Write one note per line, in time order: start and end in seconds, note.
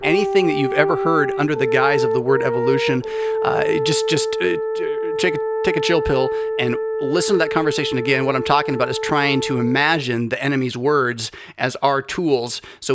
0.01 1.51 G4
1.52 2.25 A4
2.25 3.00 A#4
3.01 10.12 A4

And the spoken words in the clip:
anything that you've ever heard under the guise of the word evolution, uh, just, just uh, take a take a chill pill and listen to that conversation again. What I'm talking about is trying to imagine the enemy's words as our tools so